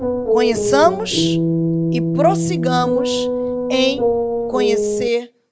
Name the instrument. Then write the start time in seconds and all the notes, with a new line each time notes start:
tuba
0.00 B3
0.25 A3
0.55 G#3
0.82 F#3
1.13 E3
2.83 B3
3.98 A#3
4.52 G#3